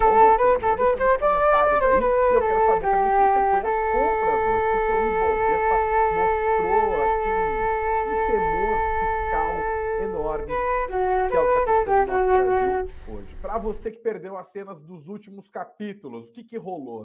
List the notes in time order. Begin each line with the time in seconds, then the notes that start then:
0.00 A4
0.37 B4
0.61 A4
0.77 B4
0.98 C5
1.20 D5
1.80 C5
2.00 B4
2.40 A4
2.82 G4
3.63 A4
10.48 B4
10.88 F#4
11.30 B4
11.66 A4
11.86 G4
12.07 F#4